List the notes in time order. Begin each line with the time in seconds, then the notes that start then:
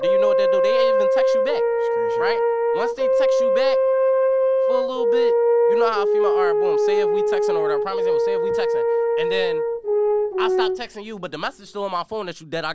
0.00 C5
1.48 A#4
2.97 C5
4.94 A#4
5.92 G#4
7.89 A#4
9.84 G#4
10.31 F#4